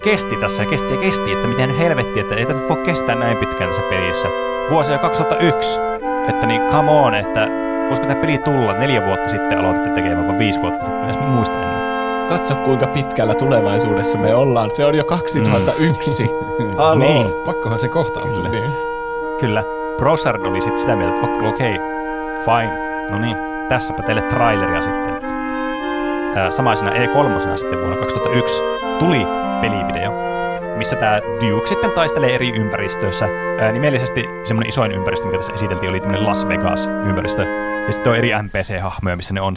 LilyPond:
<<
  \new Staff \with { instrumentName = "flute" } { \time 4/4 \tempo 4 = 50 d''2 e''2 | f''4 g''4 e''4 f''4~ | f''1 | g''1~ |
g''4 gis''4 g''2~ | g''4 gis''4 g''4 dis''4 | f''4. dis''8 cis''4 c''4~ | c''4 cis''4 dis''4 c''4 | }
  \new Staff \with { instrumentName = "oboe" } { \time 4/4 b'2 c''2~ | c''4 b'4 a'2~ | a'4 c''2 ais'4~ | ais'1~ |
ais'1 | d''4 c''4 ais'4 c''4~ | c''4 ais'8 a'8 ais'4 a'4~ | a'4 ais'2 gis'4 | }
  \new Staff \with { instrumentName = "clarinet" } { \time 4/4 g'1 | a'4 d'4 e'4 d'4~ | d'4 c'2 d'4 | dis'1~ |
dis'4 f'4 dis'2 | d'4 dis'8 f'8 g'2 | c'4 f'2.~ | f'2 dis'2 | }
  \new Staff \with { instrumentName = "bassoon" } { \time 4/4 g2 c'4 b4 | a4 b4 cis'4 d'4~ | d'4 a2 ais4 | dis1 |
dis'4 d'4 dis'2 | b4 c'8 d'8 dis'8 d'8 c'8 ais8 | a8 g8 f4 ais4 f4~ | f4 ais8 gis8 g4 gis4 | }
>>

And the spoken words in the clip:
kesti tässä ja kesti ja kesti, että miten nyt helvetti, että ei tässä nyt voi kestää näin pitkään tässä pelissä. Vuosi jo 2001, että niin come on, että voisiko tämä peli tulla neljä vuotta sitten aloititte tekemään, vai viisi vuotta sitten, mä en muista ennen. Katso, kuinka pitkällä tulevaisuudessa me ollaan. Se on jo 2001. Haloo. Niin. Pakkohan sen kohtautua. Kyllä. Niin. Kyllä, Brosard oli sitten sitä mieltä, että ok- okei, okay, fine, no niin, tässäpä teille traileria sitten. Samaisena E3 sitten vuonna 2001 tuli pelivideo, missä tämä Duke sitten taistelee eri ympäristöissä. Ää, nimellisesti semmoinen isoin ympäristö, mikä tässä esiteltiin, oli tämmöinen Las Vegas-ympäristö. Ja sitten on eri NPC-hahmoja, missä ne on